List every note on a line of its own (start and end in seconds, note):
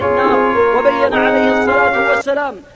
0.00 0.28 C#4
0.00 1.11 F4
0.00 0.54 G#4
0.00 1.08 C#5
0.30 0.54 C4
0.54 1.10 A#3
0.54 1.09 A#4
1.09 1.67 C4
1.09 1.66 D#4
1.09 1.92 G#4
1.09 1.67 F#5
1.67 2.21 C#4
1.67 1.92 F4
1.67 2.21 F5
1.92 2.20 G4
1.92 2.21 A#4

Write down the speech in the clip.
النار. وبين عليه الصلاة والسلام